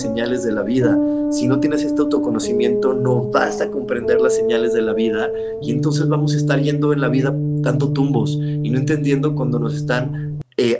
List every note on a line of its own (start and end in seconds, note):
0.00 0.80 C#4
0.81 2.41 D4
2.41 4.01 G#3
4.01 5.61 A3
5.61 10.41 D3